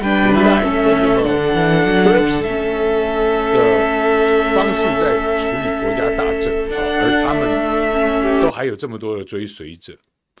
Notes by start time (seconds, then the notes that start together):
0.00 G3 D4 B4 G5
0.35 E5
0.61 A3 C#4 A4
1.22 D3 D4 F#5
1.54 E3
1.84 F#3
2.17 D3
2.43 A3 C#4 E5
6.69 D4 F#5
7.28 A3 E5
7.93 C#4
8.22 G4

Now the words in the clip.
无赖跟这么泼皮的方式在处理国家大政哦，而他们都还有这么多的追随者，